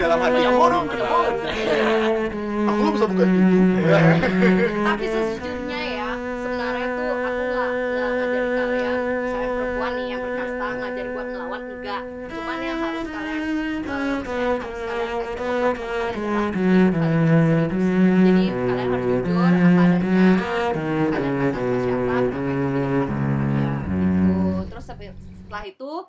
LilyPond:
\new Staff \with { instrumentName = "cello" } { \time 4/4 \tempo 4 = 78 b4 ais4 a4 gis4 | fis4 e8 fis8 gis8 a8 b4~ | b1~ | b1 |
e'4 dis'4 cis'8 b8 ais4 | b8 ais8 gis8 fis8 e4 fis4 | b,4 f4 fis8 ais8 dis8 cis8 | b,4 cis4 cis,4 fis,4 | }